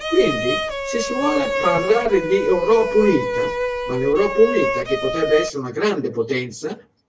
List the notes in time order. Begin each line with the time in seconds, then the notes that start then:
0.00 D#5
0.69 C#5
2.08 B4
4.15 C#5
4.85 D#5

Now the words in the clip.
Quindi, se si vuole parlare di Europa unita, ma l'Europa unita, che potrebbe essere una grande potenza,